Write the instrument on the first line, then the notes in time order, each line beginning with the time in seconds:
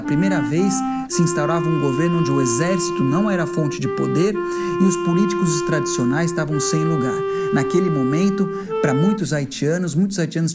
clarinet
0.00 D4
0.53 C4
1.09 F4
3.80 G4
4.31 F4
6.49 G4
8.66 A4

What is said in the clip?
primeira vez, se instaurava um governo onde o exército não era fonte de poder e os políticos tradicionais estavam sem lugar. Naquele momento, para muitos haitianos, muitos haitianos